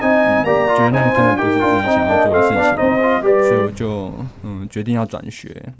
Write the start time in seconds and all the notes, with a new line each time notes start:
0.00 C4 D#4 D#5 G#5
0.43 A#3 G4 D5 A#5
0.68 F4
0.91 C4 D#4 C5 G#5
1.14 D4 F4
1.36 D#4 G4 A#4 G5
1.59 D4 F4
1.83 C4 D#4 D#5
2.07 A#3 D4
2.30 A3 C4 F5
2.52 B3 D4 D5
2.75 C4 D#4 C5 D#5
3.02 F4
3.22 G3 G4 B4 D5